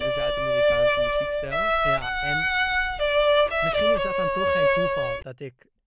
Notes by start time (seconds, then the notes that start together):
0.00 D5
1.51 E5
2.01 F#5
2.99 D5
3.50 E5
3.73 D5
3.97 C#5